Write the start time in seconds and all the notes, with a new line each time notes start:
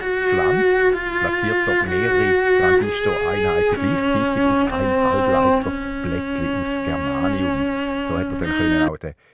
0.00 F#4
0.92 F4
1.87 F#4
2.81 G#4
3.75 C#4
4.70 C4
5.62 C#4
8.44 D#4